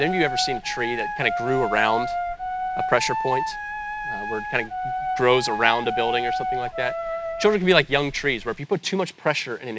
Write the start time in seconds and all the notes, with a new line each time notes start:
0.00 F#5
0.62 G#5
1.19 F5
2.36 F#5
2.95 A5
3.50 G#5
4.68 F#5
5.29 G#5
5.83 F#5
6.72 E5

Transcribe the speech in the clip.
Of you ever seen a tree that kind of grew around a pressure point, uh, where it kind of grows around a building or something like that? Children can be like young trees, where if you put too much pressure in an